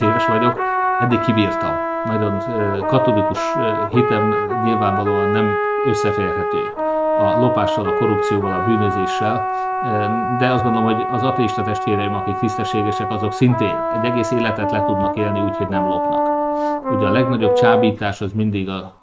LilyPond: \new Staff \with { instrumentName = "trombone" } { \time 4/4 \tempo 4 = 107 e'4 fis'4 e'2~ | e'4 dis'4 e'4 gis'4 | fis'4 gis'2. | dis'2 gis'4 fis'4~ |
fis'1~ | fis'1 | e'2 d'4 e'4 | d'2 c'4 b4 | }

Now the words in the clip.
éves vagyok, eddig kibírtam. Nagyon katolikus hitem nyilvánvalóan nem összeférhető a lopással, a korrupcióval, a bűnözéssel, de azt gondolom, hogy az ateista testvéreim, akik tisztességesek, azok szintén egy egész életet le tudnak élni úgy, nem lopnak. Ugye a legnagyobb csábítás az mindig a